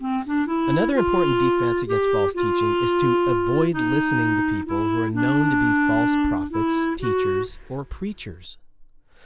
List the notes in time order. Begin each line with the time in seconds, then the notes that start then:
0.00 C4
0.26 D4
0.46 E4
0.93 F4
1.86 G4
2.34 F4
3.71 D#4
4.65 E4
5.12 D4
6.50 E4
6.99 F#4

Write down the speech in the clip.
Another important defense against false teaching is to avoid listening to people who are known to be false prophets, teachers, or preachers.